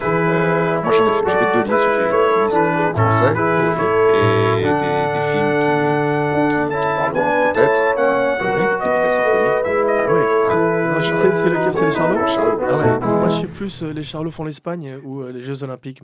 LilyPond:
<<
  \new Staff \with { instrumentName = "trumpet" } { \time 4/4 \tempo 4 = 143 b'2 cis''4 d''4 | b'4 cis''4 b'4 a'4 | b'4 cis''2 fis''4~ | fis''1 |
a''4 gis''4 a''4 fis''4~ | fis''4 dis''2 e''8 dis''8 | cis''4 b'2. | cis''8 b'8 a'8 gis'8 fis'4 e'4 | }
  \new Staff \with { instrumentName = "horn" } { \time 4/4 gis'2 a'2 | b'4. a'4 gis'8 e'4 | gis'4 a'2.~ | a'1~ |
a'4 b'4 cis''2 | ais'4 b'2.~ | b'8 a'4. gis'4. fis'8 | e'2 dis'4 b4 | }
  \new Staff \with { instrumentName = "trombone" } { \time 4/4 e'2. fis'4 | e'2 d'4 cis'4 | e'2. d'4~ | d'1 |
e'4 d'4 e'4 cis'4 | fis'2. e'4~ | e'2.~ e'8 dis'8 | cis'8 dis'8 e'4 b8 a8 gis4 | }
  \new Staff \with { instrumentName = "tuba" } { \time 4/4 e2 a8 gis8 fis4 | gis4 a4 e4 a,4 | e4 a4 a,4 d4~ | d2. d'4 |
cis'4 b4 a4 ais4 | fis4 b4 a4 gis4 | a4 e2. | a8 b8 cis'8 a8 b8 b,8 e4 | }
>>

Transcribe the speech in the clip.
euh, alors moi j'en ai fait, j'ai fait deux listes. J'ai fait une liste de films français Oui. et des, des films qui qui te parleront peut-être. Hein, Oui. les, les la Symphonie. Ah oui. Hein, c'est lequel? C'est les Charlots? Charlot. Ah ouais. Moi, je suis plus euh, les Charlots font l'Espagne ou euh, les Jeux Olympiques.